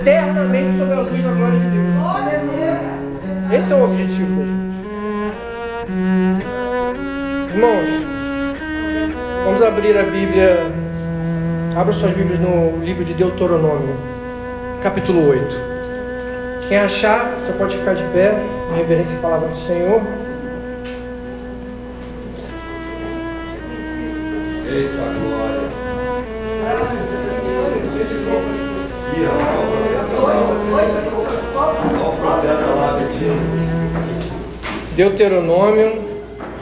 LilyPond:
\new Staff \with { instrumentName = "cello" } { \time 4/4 \tempo 4 = 56 fis4 f4 cis4 fis4~ | fis8 gis8 ais8 fis8 b8 cis'8 dis'8 cis'8 | dis'8 b8 e'4 e2 | b1~ |
b1~ | b4 e'4 dis'4 cis'4 | b8 a8 b4 cis'4 b8 a8 | gis4 ais4 b4 e4 | }